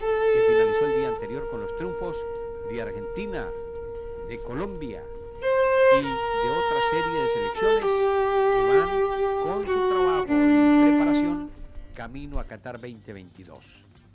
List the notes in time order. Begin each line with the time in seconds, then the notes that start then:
0.00 A4
1.18 A#4
5.42 C5
6.03 A#4
7.54 A4
7.82 G4
9.66 F#4
10.26 D4